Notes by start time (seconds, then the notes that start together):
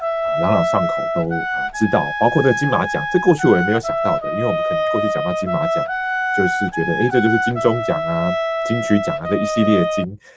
0.00 E5
1.29 F#5
1.72 G#5
3.38 F#5
3.82 E5
4.20 D#5
5.45 E5
5.87 F#5
6.70 G#5
7.11 F#5
7.54 E5
9.21 D#5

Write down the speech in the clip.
啊朗朗上口，都啊知道。包括这个金马奖，这过去我也没有想到的，因为我们可能过去讲到金马奖，就是觉得哎，这就是金钟奖啊、金曲奖啊这一系列金